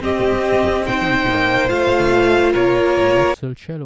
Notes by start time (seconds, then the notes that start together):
0.00 C4 G4 D#5
0.86 D#4 C5 G5
1.28 A#3
1.68 A3 F4 F5
2.52 A#3 A#4 C#5